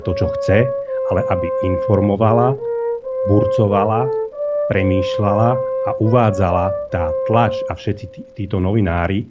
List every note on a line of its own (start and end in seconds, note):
0.00 0.86 C#5
0.86 2.15 C5
2.15 2.57 G#4
2.57 3.00 A#4
3.02 3.67 C5
3.67 3.87 A#4
3.87 4.30 A4
4.32 4.74 D5
4.74 6.02 C5
6.02 6.24 B4
6.25 6.46 C#5
6.46 6.89 D5
6.89 7.75 C5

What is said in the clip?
to, čo chce, ale aby informovala, burcovala, premýšľala a uvádzala tá tlač a všetci tí, títo novinári